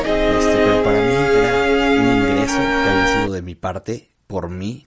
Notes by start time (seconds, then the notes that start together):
0.00 D#4 G#4 D#5
0.07 C4
0.83 C#4 F5
2.46 A#3 A#4 G5